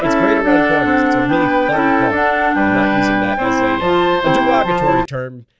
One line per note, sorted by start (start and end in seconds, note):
0.00 0.43 C#4
0.00 0.42 E4
0.00 1.29 A4
0.00 0.43 E5
0.43 0.85 D4
0.43 1.71 D4
0.43 1.27 F#5
0.85 1.27 C4
1.27 1.71 B3
1.27 1.71 B4
1.27 2.11 G5
1.71 2.10 C#4
1.71 2.11 E4
1.71 2.55 A4
2.10 2.52 D4
2.10 3.38 D4
2.10 2.54 F#5
2.54 3.37 G3
2.54 3.37 B4
2.54 3.79 G5
3.37 3.79 C4
3.37 3.82 E4
3.37 5.05 C5
3.79 4.22 F3
3.79 4.21 F4
3.79 4.21 A5
4.21 4.64 C3
4.21 4.63 E4
4.21 4.64 G5
4.64 5.05 F3
4.64 4.83 F4
4.64 5.05 A5
4.83 5.04 E4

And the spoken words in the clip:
it's great around corners. It's a really fun car. I'm not using that as a uh, a derogatory term